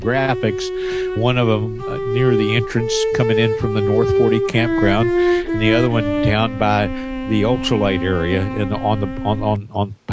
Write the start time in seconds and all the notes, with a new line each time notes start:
0.01 F#4
1.79 G4
2.76 A4
3.60 G4
4.54 E4
4.98 F4
5.47 E4
5.90 D4
6.36 C4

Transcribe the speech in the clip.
graphics. One of them uh, near the entrance coming in from the North 40 campground, and the other one down by the ultralight area and on the on on on